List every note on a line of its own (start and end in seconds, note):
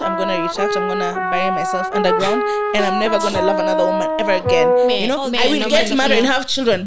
0.00 0.56 E4
0.57 1.13 G#4
1.14 1.92 F#4
1.92 2.06 G#4
2.07 2.21 A4
2.24 2.77 G#4
2.77 3.05 F#4
3.05 3.33 E4
3.34 4.43 D#4
4.43 4.98 B3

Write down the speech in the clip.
I'm gonna retract. I'm gonna bury myself underground, and I'm never gonna love another woman ever again. Man, you know, all I will no get married and have children.